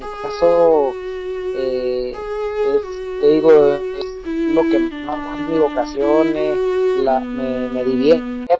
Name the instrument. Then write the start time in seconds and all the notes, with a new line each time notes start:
viola
0.01 G#4
0.71 F#4
2.13 G#4
2.82 F#4
4.25 E4
4.91 D4
6.01 E4
6.34 F#4
7.06 B3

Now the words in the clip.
mi caso, eh, es, te digo, es lo que más es mi vocación, eh, la, me, me divierte,